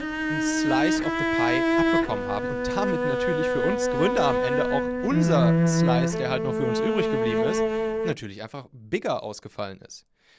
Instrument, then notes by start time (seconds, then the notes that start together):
cello
0.00 D#4
1.02 E4
2.04 B3
5.10 E3
6.11 A3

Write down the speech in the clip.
ein Slice of the Pie abbekommen haben und damit natürlich für uns Gründer am Ende auch unser Slice, der halt noch für uns übrig geblieben ist, natürlich einfach bigger ausgefallen ist.